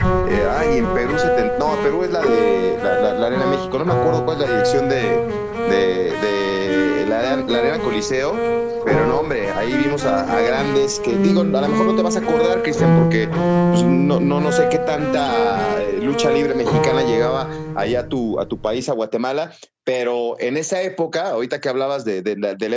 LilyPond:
\new Staff \with { instrumentName = "double bass" } { \time 4/4 \tempo 4 = 108 fis8 gis8 ais8 fis8 b4 gis4 | ais4 b4 fis4 b,4 | b4 ais8 gis8 ais4 dis'4 | d'4 c'8 ais8 gis4 ais4 |
dis4 dis'8 d'8 c'8 ais8 gis4 | g4 a4 ais4 e4 | f2 b4 c'8 ais8 | gis4 ais4 dis2 | }